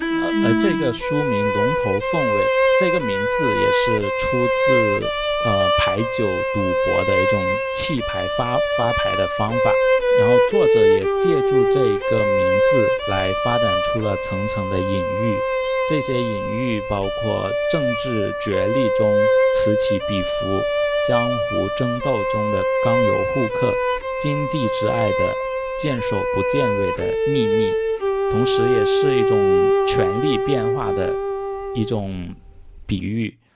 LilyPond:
\new Staff \with { instrumentName = "violin" } { \time 4/4 \tempo 4 = 60 e'4 b'4 c''4 b'4 | c''4 d''4 c''2 | d''4. c''8 b'8 a'8 g'4 | c''4 d''4 c''2~ |
c''4 d''4. c''4. | d''2 c''4. b'8 | c''2 b'4 a'4 | g'1 | }